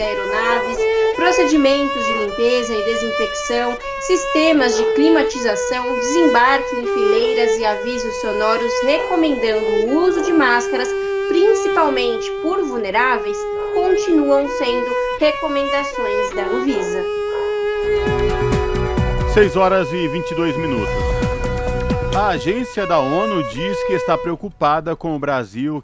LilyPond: \new Staff \with { instrumentName = "violin" } { \time 4/4 \tempo 4 = 79 b'4 a'8 b'8 cis''4 d''4~ | d''4 cis''4 a'4 b'4~ | b'4 g'8 a'8 b'2~ | b'8 a'8 g'2.~ |
g'4 gis'2 b'4 | cis''4 b'8 fis'8 gis'2~ | gis'4 b'2.~ | b'2 cis''4 b'4 | }